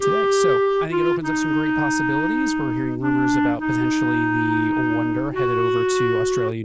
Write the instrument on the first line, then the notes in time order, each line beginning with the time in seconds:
clarinet
0.00 G4
0.89 F4
1.21 D#4
2.99 D4
3.57 D#4
5.32 F#4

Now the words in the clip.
today. So I think it opens up some great possibilities. We're hearing rumors about potentially the Wonder headed over to Australia,